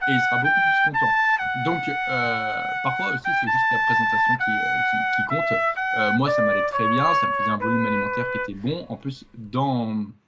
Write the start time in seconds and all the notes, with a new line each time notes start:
0.00 F#5
0.44 G5
0.93 A5
1.38 F#5
3.23 G5
3.46 A5
4.38 F#5
5.29 E5
5.75 F#5
6.26 D5
6.72 C#5
7.60 B4